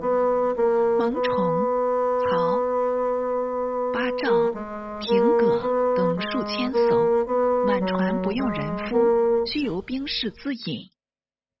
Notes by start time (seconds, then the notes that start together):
0.00 B3
0.56 A#3
1.13 B3
4.24 A#3
4.53 G#3
5.06 A#3
5.60 B3
6.16 G#3
6.72 A#3
7.26 B3
7.79 F#3
8.37 G#3
8.91 A#3